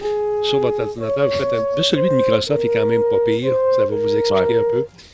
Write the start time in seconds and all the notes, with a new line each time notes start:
0.00 G#4
0.98 C#5
1.94 C5
2.46 A#4
3.42 C5
3.89 A#4